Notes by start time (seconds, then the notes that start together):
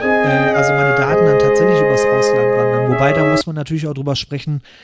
0.00 C4 G#4 D#5 G#5
0.27 G5
0.50 C#4 F5
0.80 C#5
1.07 G#3 C5 D#5
2.89 C#4 C#5 E5
3.15 D#4